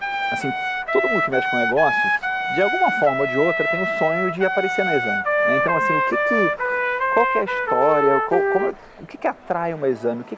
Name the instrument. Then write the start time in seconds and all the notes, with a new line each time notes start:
trumpet
0.00 G5
0.41 F#5
0.87 E5
1.31 F#5
1.76 G#5
2.21 F#5
3.05 E5
4.39 F#5
5.24 D5
5.67 C5
6.11 D5
6.58 B4
6.99 C5
7.46 B4
7.66 A4
8.31 G4